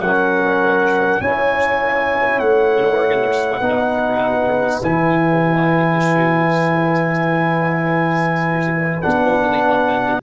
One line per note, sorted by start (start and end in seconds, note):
0.00 1.20 F#3
0.00 1.22 C#4
0.00 1.22 A#4
0.00 1.21 F#5
1.21 2.40 C#4
1.21 3.62 E4
1.21 3.58 C#5
1.21 2.39 G#5
2.39 3.60 A3
2.39 4.79 F#5
3.58 4.81 B3
3.58 4.82 D#4
3.58 10.18 B4
4.82 9.02 E3
4.82 9.02 E4
4.82 9.02 G#5
9.02 10.20 B3
9.02 10.20 D4
9.02 10.20 F#5